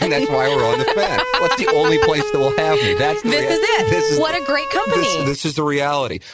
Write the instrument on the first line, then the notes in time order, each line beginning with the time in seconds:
violin
0.00 A4
1.06 B4
1.61 A4
2.14 G#4
3.23 A4
4.26 C#5